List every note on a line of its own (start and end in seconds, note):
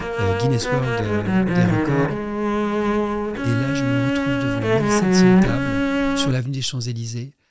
0.00 0.61 A#3
0.63 0.83 B3
0.83 1.04 A#3
1.04 1.25 G#3
1.26 1.47 F#3
1.49 1.69 F3
1.69 1.87 D#3
1.87 2.08 C#3
2.09 3.35 G#3
3.37 4.62 C#4
4.62 4.80 A3
4.80 5.01 G#3
5.01 5.43 F#3
5.47 6.31 C#4